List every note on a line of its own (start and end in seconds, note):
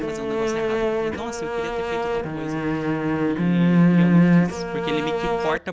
0.00 1.11 A3
1.15 2.24 A#3
2.24 3.35 D#3
3.38 4.48 F3
4.48 5.58 A#3